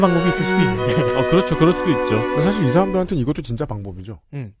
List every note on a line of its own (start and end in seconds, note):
0.00 0.37 A#3
0.00 1.50 F#4
0.00 0.37 C#5
0.00 0.76 F#5
0.37 0.74 F#3
0.37 0.76 A#4
0.76 3.00 B3
0.76 1.50 B4
0.76 1.50 D#5
1.50 3.00 D4
1.50 2.99 F#4
1.50 3.00 B4